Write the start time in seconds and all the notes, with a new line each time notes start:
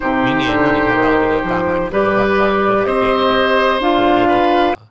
0.00 C3 D#4 G4 C5
0.46 D3
0.94 D#3
1.43 F3
1.91 G3 G4 B4 D5
2.85 C4 C5 D#5
3.79 D4 F4 F5
4.28 B4